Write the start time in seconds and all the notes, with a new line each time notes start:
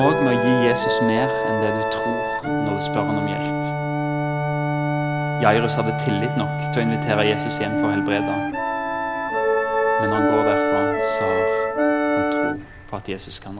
0.00 G3 E4 B4 G#5
0.79 A3 C#5 A5
2.42 D3 D4 A4 F#5
7.69 D4
8.10 G5
8.49 C#4 E4 A5
9.30 A3 A4 C#5
10.14 D4 D5 F#5
10.92 A3 C#5 E5
11.75 D4 D5 F#5